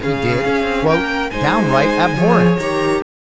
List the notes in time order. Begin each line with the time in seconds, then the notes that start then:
0.00 C#3 C#4 G#4 F5
0.45 C#4
0.63 C4
0.86 A#3 A#4 G5
1.30 G#3 D#4 C5 G#5
2.14 F3 G#4 C#5
2.58 D#3 G4 A#5